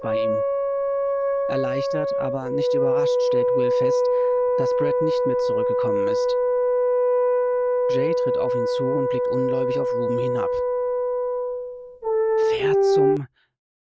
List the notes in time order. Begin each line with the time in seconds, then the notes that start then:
0.00 C#5
2.42 B4
12.02 A4
12.58 G4